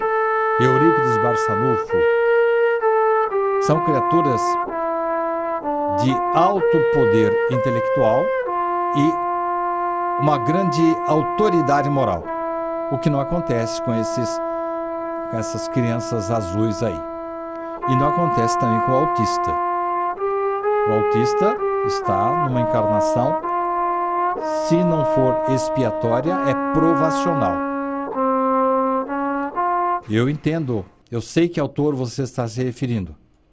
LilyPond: \new Staff \with { instrumentName = "trombone" } { \time 4/4 \tempo 4 = 64 a'2 ais'4 a'8 g'8 | f'4 e'4 d'8 f'8 ais'4 | c''4 f'2.~ | f'4 e'2.~ |
e'2. f'4~ | f'4. g'8 gis'4 g'8 f'8 | dis'4 f'4 dis'2 | cis'2 c'4 cis'8 f'8 | }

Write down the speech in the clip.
Eurípides Barçanufo. São criaturas de alto poder intelectual e uma grande autoridade moral. O que não acontece com esses com essas crianças azuis aí. E não acontece também com o autista. O autista está numa encarnação, se não for expiatória, é provacional. Eu entendo, eu sei que autor você está se referindo.